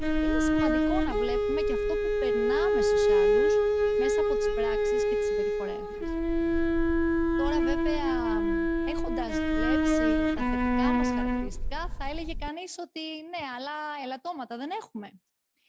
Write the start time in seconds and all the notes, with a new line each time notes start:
0.00 D#4
1.10 G#4
6.00 E4
9.27 D#4
10.37 B3